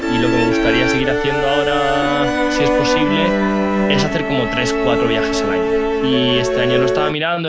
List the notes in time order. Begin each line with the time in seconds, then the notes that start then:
0.00 C#4 E4 A4 A5
0.50 G5
0.99 D4 F#5
2.02 B3 B4
3.06 G3 E5
4.06 A3 C#4 A4
6.11 F#4 C#5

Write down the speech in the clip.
y lo que me gustaría seguir haciendo ahora, si es posible, es hacer como tres, cuatro viajes al año. Y este año lo estaba mirando,